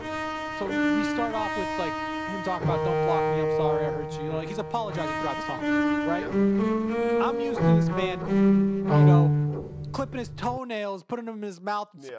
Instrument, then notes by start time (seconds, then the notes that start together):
double bass
0.00 D#4
0.68 D4
1.30 D#4
2.63 D#3
4.95 D#4
5.60 D4
6.31 G3
6.58 A3
6.89 A#3
7.59 E3
7.89 F#3
8.27 G3
8.89 D3